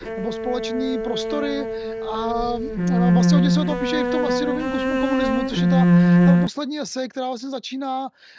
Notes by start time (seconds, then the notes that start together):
0.04 A3
2.77 F3
3.68 B3
4.60 C4
5.55 F3